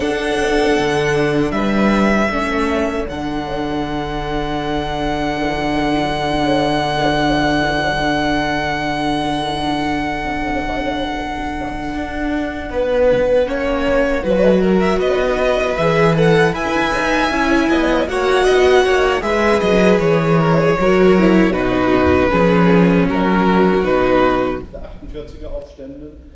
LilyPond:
<<
  \new Staff \with { instrumentName = "violin" } { \time 4/4 \tempo 4 = 78 fis''2 e''2 | fis''1~ | fis''1~ | fis''1~ |
fis''2.~ fis''16 e''16 dis''8~ | dis''8 e''8 fis''8 gis''2 fis''8~ | fis''4 e''8 dis''8 cis''2 | b'2 ais'4 b'4 | }
  \new Staff \with { instrumentName = "violin" } { \time 4/4 a'2 b'4 a'4~ | a'1~ | a'1~ | a'1~ |
a'8 b'4 cis''4 b'8 ais'8 b'8~ | b'4. e''4. dis''8 cis''8 | dis''8 cis''8 b'4. ais'16 gis'16 ais'4 | fis'4 gis'4 fis'2 | }
  \new Staff \with { instrumentName = "viola" } { \time 4/4 d'2. cis'4 | d'1~ | d'1~ | d'1~ |
d'4. cis'4 fis'4.~ | fis'8 gis'8 a'8 b'4 e'4 fis'8~ | fis'4 gis'2 fis'8 e'8 | dis'4 cis'2 dis'4 | }
  \new Staff \with { instrumentName = "cello" } { \time 4/4 d'4 d4 g4 a4 | d1~ | d1~ | d2.~ d8 d'8~ |
d'8 b4 ais4 fis4 b8~ | b8 e4 e'8 dis'8 cis'8 b8 ais8 | b8 ais8 gis8 fis8 e4 fis4 | b,4 f4 fis4 b,4 | }
>>